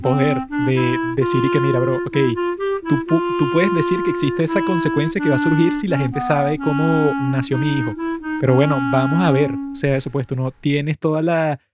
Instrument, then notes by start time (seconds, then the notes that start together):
clarinet
0.00 C4
0.48 D4
0.73 E4
1.17 F4
2.10 E4
2.33 F4
2.57 G4
2.81 E4
3.05 F4
4.44 E4
5.15 D4
5.86 C#4
6.09 B3
6.55 C#4
7.48 D#4
7.95 E4
8.19 D#4
8.42 C#4